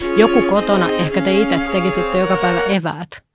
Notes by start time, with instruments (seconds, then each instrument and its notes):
0.00 cello C#4, viola F4, violin G#4 C#5
0.54 cello C4, viola D#4, violin D#5
1.10 cello C#4, viola C#4, violin F5
1.64 viola G#4, violin C#5
1.94 cello C4
2.20 cello A#3, viola A#4, violin F#5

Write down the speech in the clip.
joku kotona, ehkä te itse tekisitte joka päivä eväät